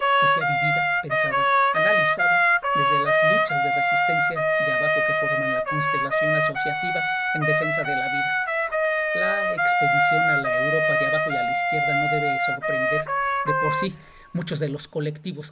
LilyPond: \new Staff \with { instrumentName = "trumpet" } { \time 4/4 \tempo 4 = 138 cis''4 f''4. dis''8 cis''4 | dis''4 f''4 cis''4 dis''4 | f''2 dis''2~ | dis''4 cis''4 dis''4 fis''4~ |
fis''4 dis''8 e''8 fis''4. e''8 | dis''2 f''2 | dis''2 f''2~ | f''4 dis''4 cis''4 c''4 | }